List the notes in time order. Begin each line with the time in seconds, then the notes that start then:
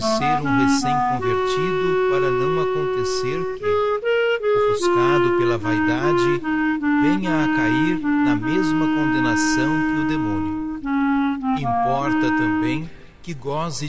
0.00 A3
0.19 B3
0.42 C#4
0.80 B3
1.19 F#4
3.60 G#4
4.01 A#4
4.40 G#4
4.79 F4
5.59 D#4
5.99 F4
6.40 D#4
6.78 D4
7.21 D#4
8.00 D4
8.39 D#4
10.81 C#4
11.39 C4
11.60 A#3
12.00 D#4